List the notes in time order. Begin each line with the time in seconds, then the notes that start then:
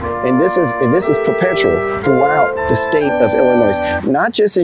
0.00 A#3 F4 A#4 D5
1.01 A3 G4 E5
1.52 G3
2.01 A3 F4 C5 F5
2.54 E4 A5
3.00 B3 D4 D5 G5